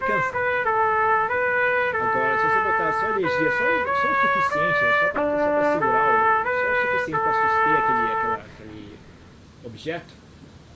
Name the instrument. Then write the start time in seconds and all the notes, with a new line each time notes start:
trumpet
0.00 C5
0.33 B4
0.65 A4
1.29 B4
1.93 A4
3.23 B4
3.85 C#5
4.50 D5
5.16 D4
5.80 A4
6.44 B4
7.12 A4